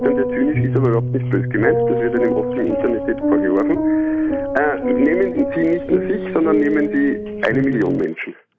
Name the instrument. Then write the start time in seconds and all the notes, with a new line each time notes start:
tuba
0.00 B3
0.54 B2
1.61 A#3
2.14 B3
2.68 C#4
3.20 D4
3.74 D#4
4.29 C#4
4.82 B3
5.35 C#4
5.91 F#3
6.43 G#3
7.50 C#3